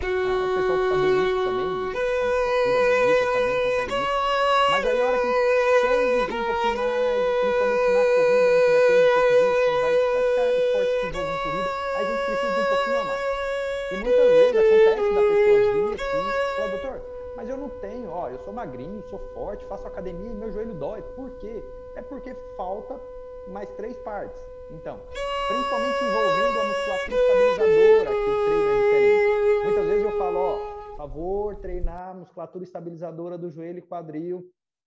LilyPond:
\new Staff \with { instrumentName = "violin" } { \time 4/4 \tempo 4 = 62 fis'2 b'2 | cis''4 b'4. ais'8 b'4~ | b'2.~ b'8 cis''8~ | cis''2~ cis''8 b'8 a'8 gis'8~ |
gis'8 cis''4 b'2~ b'8~ | b'1~ | b'2 cis''2 | b'8 a'8 gis'2. | }